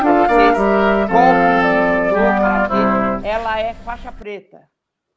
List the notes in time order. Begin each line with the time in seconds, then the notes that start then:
0.00 D4 F4 A4 F5
0.27 A#3 D4 D5
0.52 G3 G4 A#4 E5
1.07 F3 C4 A4 F5
1.62 D5
2.13 G3 B3 G4
2.41 F4
2.67 C3 G3 E4 C5